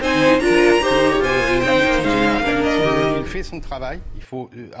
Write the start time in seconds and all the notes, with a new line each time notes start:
0.00 C4 D#4 C5 G#5
0.39 D4 F4 A#4 A#5
0.81 D#4 G4 C5
1.12 C#5
1.20 F4 C5 G#5
1.45 F4
1.60 C4 D#4 G5
1.84 A#3
2.03 G#3 F5
2.39 A#3 D4 A#4
2.62 D#5
2.83 D#3 G4